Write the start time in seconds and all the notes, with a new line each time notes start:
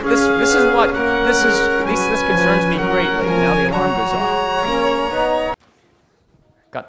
0.00 C#4 G#4 F5
0.48 B3
0.93 A#3 A#4 F#5
1.40 G#3
1.85 F#3 B4 G#5
2.31 F3
2.76 F#3 A#4 F#5
3.24 F3 G#5
3.72 F#3 F#4 C#5 A#5
4.17 G#3
4.65 A#3 C#4
5.10 B3 D#4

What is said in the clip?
this, this is what this is. This, this concerns me greatly. And now the alarm goes off. Got